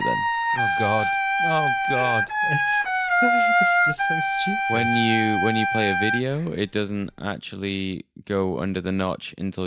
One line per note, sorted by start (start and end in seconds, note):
0.00 0.57 A#5
0.57 2.27 G5
2.28 2.85 G#5
2.85 3.10 F#5
3.10 3.94 F5
3.98 6.24 G5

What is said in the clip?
Then, Oh God. Oh God. It's so, that's just so stupid. when you when you play a video, it doesn't actually go under the notch until